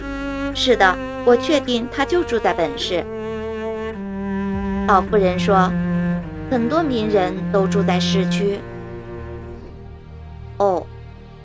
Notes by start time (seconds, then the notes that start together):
0.00 C#4
0.53 C4
1.67 A#3
2.83 A3
3.94 G3
5.09 F3
6.23 D#3
7.35 F3
8.49 A#2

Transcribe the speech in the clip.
：“是的，我确定他就住在本市。”老妇人说：“很多名人都住在市区。”哦，